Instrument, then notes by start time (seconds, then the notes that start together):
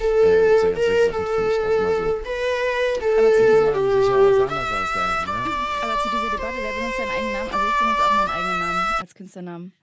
viola
0.00 A4
0.75 A#4
1.11 A4
2.24 B4
3.00 A4
3.73 G4
4.49 E5
5.26 D5
6.38 C5
7.52 D5
8.26 E5